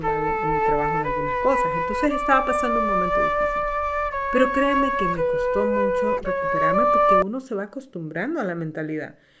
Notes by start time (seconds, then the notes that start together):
0.02 A4
1.03 B4
2.09 D5
4.11 C#5
5.16 B4
6.24 C#5
6.73 D5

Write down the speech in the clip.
mal en, mi trabajo en algunas cosas. Entonces estaba pasando un momento difícil. Pero créeme que me costó mucho recuperarme porque uno se va acostumbrando a la mentalidad.